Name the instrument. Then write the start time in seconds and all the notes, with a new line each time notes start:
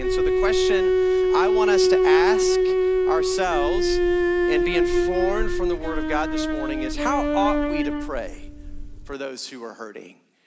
viola
0.00 F#4
3.49 F4
5.80 D#4
6.95 D4